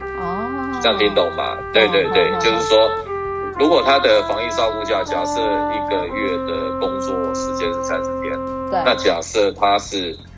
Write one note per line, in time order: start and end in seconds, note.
0.00 2.01 G4
2.03 3.05 A4
3.05 3.55 G4
3.55 4.05 F4
4.06 5.06 E4
5.06 6.07 D4
6.09 9.14 C4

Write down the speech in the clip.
哦，这样听懂吗？对对对，就是说，如果他的防疫照顾假，假设一个月的工作时间是三十天，对，那假设他是